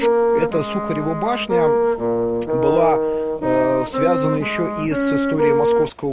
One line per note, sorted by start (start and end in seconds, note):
0.00 0.49 A#3
0.50 1.47 G#3
1.48 1.97 A#3
1.97 2.45 A#2
2.45 3.40 D#3
3.40 3.88 D#4
3.92 4.39 C4
4.39 4.88 G#3
4.89 5.37 C#4
5.37 5.85 A#3